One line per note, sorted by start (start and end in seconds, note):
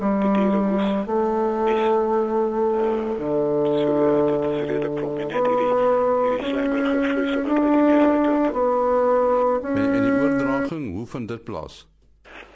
0.00 1.06 G3
1.06 3.18 A3
3.18 5.31 D3
5.31 6.38 B3
6.39 7.46 C#4
7.46 8.52 D4
8.52 9.59 B3
9.62 10.69 C#4